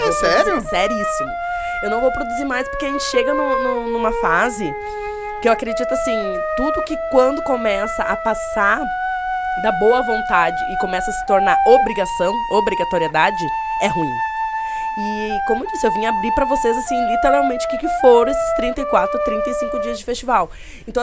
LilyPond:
\new Staff \with { instrumentName = "flute" } { \time 4/4 \tempo 4 = 96 d''4 dis''4 f''2 | cis''4 c''4 ais'4 gis'4~ | gis'4 e''4 dis''4 e''4~ | e''2 fis''2~ |
fis''2 g''4 ais''4~ | ais''4 a''2.~ | a''8 g''8 a''2 f''4 | e''8 f''16 g''16 e''4 d''2 | }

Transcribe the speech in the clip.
produzir- sério? Seríssimo. Eu não vou produzir mais porque a gente chega no- no- numa fase que eu acredito assim, tudo que quando começa a passar da boa vontade e começa a se tornar obrigação, obrigatoriedade, é ruim. E, como eu disse, eu vim abrir pra vocês, assim, literalmente, o que, que foram esses 34, 35 dias de festival. Então,